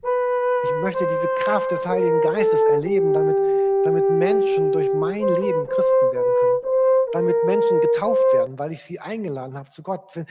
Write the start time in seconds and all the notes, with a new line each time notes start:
0.03 B4
0.93 C5
1.89 A#4
2.35 A4
2.85 G4
5.19 C5
5.41 B4
5.67 C5
6.14 B4
6.63 C5
7.07 A#4
8.04 C5